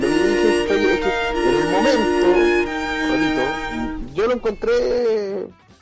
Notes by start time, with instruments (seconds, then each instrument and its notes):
0.00 cello D4, viola F4, violin A#4 A#5
0.65 viola D#4, cello D#4, violin G5
1.01 violin F5
1.34 cello D4, viola F4, violin A#5
1.69 viola D#4
2.01 viola F4
2.33 violin G#5
2.65 cello D#4, viola D#4, violin G5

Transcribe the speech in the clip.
Lo que yo dije fue que, es que en el momento, repito, yo lo encontré.